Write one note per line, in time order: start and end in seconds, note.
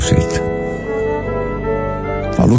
0.00 0.83 E3
0.00 0.81 B3
0.00 0.83 G#4
0.00 2.03 E5
0.84 1.23 A3
0.84 1.04 C#4
0.84 1.22 A4
1.04 1.24 D4
1.22 1.63 G#3
1.22 1.62 E4
1.22 1.63 B4
1.62 2.04 A3
1.62 2.23 A4
1.62 2.04 C#5
2.03 2.24 D4
2.03 2.44 D5
2.03 2.22 F5
2.22 2.44 E4
2.22 2.44 G4
2.22 2.43 G5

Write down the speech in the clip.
feita. Falou